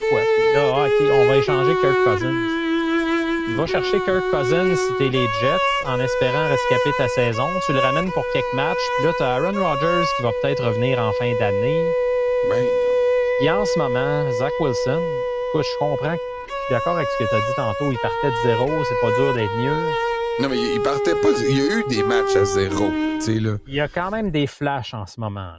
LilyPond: \new Staff \with { instrumentName = "violin" } { \time 4/4 \tempo 4 = 82 a'4 gis'4 fis'4 e'4~ | e'4 fis'2 cis''4 | b'2 cis''4 b'4~ | b'4 cis''4 b'2~ |
b'1~ | b'2~ b'8 cis''4.~ | cis''8 ais'4 b'4 ais'4. | gis'2 g'4 dis'4 | }